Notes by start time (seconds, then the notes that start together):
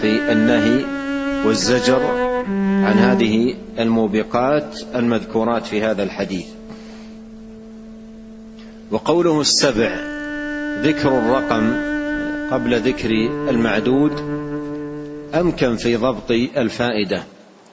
0.00 D4
0.80 C#4
1.63 B3
2.45 G3
3.25 A3
9.75 D4
13.01 D3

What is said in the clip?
في النهي والزجر عن هذه الموبقات المذكورات في هذا الحديث. وقوله السبع ذكر الرقم قبل ذكر المعدود أمكن في ضبط الفائدة